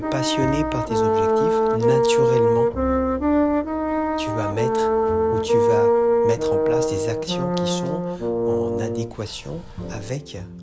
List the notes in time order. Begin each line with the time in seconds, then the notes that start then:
0.00 D#4
0.88 A3
1.79 A#3
2.74 C4
3.19 D4
3.64 D#4
4.55 A3
5.46 A#3
6.36 D#3
7.26 F3
8.18 A#2